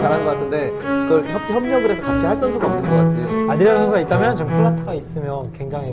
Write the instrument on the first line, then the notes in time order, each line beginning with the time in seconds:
double bass
0.00 G#3
0.82 C#4
1.25 D#4
1.64 E4
2.01 C#4
2.42 G#3
2.65 F#3
2.86 E3
3.28 A3
3.64 B3
4.11 B2
4.48 E3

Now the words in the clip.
잘한 아. 것 같은데 그걸 협, 협력을 해서 같이 할 선수가 없는 것 같지. 아디라 선수가 있다면 전 플라타가 있으면 굉장히